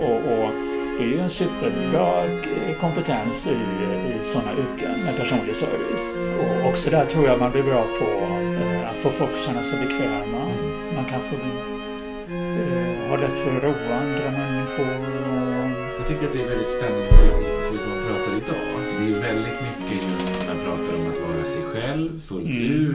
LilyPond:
<<
  \new Staff \with { instrumentName = "violin" } { \time 4/4 \tempo 4 = 88 gis'2 dis''4 f''4~ | f''4 dis''2 f''4 | cis''4 c''4 ais'4 cis''4 | c''4 dis''4 f''4 dis''4~ |
dis''2 gis''2 | fis''4 gis''8 fis''8 e''2 | dis''4. e''8 fis''4 gis''8 fis''8 | f''4 dis''2 cis''4 | }
  \new Staff \with { instrumentName = "violin" } { \time 4/4 f'2 gis'2~ | gis'8 ais'16 c''16 ais'4 gis'8 fis'8 f'4~ | f'2. ais'4~ | ais'8 a'8 gis'2.~ |
gis'2 c''4 cis''4 | dis''2 cis''2 | b'2 cis''4 gis'4~ | gis'4 ais'4 gis'2 | }
  \new Staff \with { instrumentName = "viola" } { \time 4/4 cis'2 c'4 cis'4~ | cis'2 c'2~ | c'8 ais4 a8 cis'4 f'4~ | f'4 dis'4 cis'4 c'4~ |
c'2 f'2 | a'4 gis'2 fis'4~ | fis'4 gis'4 fis'4 dis'4 | cis'4. c'16 ais16 c'4 f'4 | }
  \new Staff \with { instrumentName = "cello" } { \time 4/4 cis'2 gis8 fis8 f8 dis8 | cis4 fis4 gis4 a4 | ais4 f4 ais,4 ais4 | f4 c'4 cis'4 gis4~ |
gis2 f4 cis4 | cis'4 c'4 cis'8 b8 ais4 | b4 ais8 gis8 ais4 c'4 | cis'4 fis4 gis4 cis4 | }
>>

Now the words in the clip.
Och, och, det är ju en superbra kompetens i, i sådana yrken med personlig service. Och också där tror jag man blir bra på eh, att få folk att känna sig bekväma. Mm. Man kanske eh, har lätt för att roa andra människor. Och... Jag tycker att det är väldigt spännande så som man pratar idag. Det är väldigt mycket just när man pratar om att vara sig själv fullt mm.